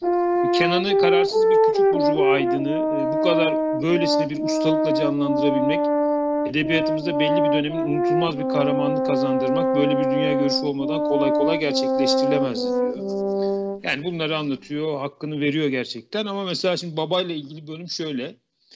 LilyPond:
\new Staff \with { instrumentName = "horn" } { \time 4/4 \tempo 4 = 139 f'2 g'4 a'4 | g'8 d'8 g'8 f'8 dis'2~ | dis'4 d'4 dis'2 | d'2.~ d'16 dis'8.~ |
dis'16 d'4. e'8 f'4 c'8.~ | c'1~ | c'4 d'2 c'4~ | c'4 b4 g2 | }